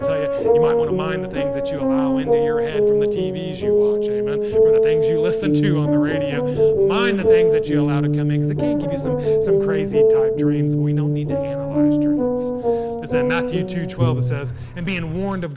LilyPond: \new Staff \with { instrumentName = "tuba" } { \time 4/4 \tempo 4 = 133 cis'4 ais4 fis4 cis'4 | c'4 ais4 gis4 fis4 | gis2 a2 | d4 d'8 cis'8 b8 a8 g4 |
a4 d2 d'8 cis'8 | b8 a8 g4 a4 d4~ | d4 cis'4 d'4 b4 | ais4 b4 fis4 b,4 | }